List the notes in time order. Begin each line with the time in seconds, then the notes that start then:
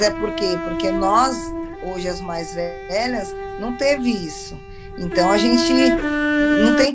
0.03 E4
1.72 G4
5.12 E4
6.00 D4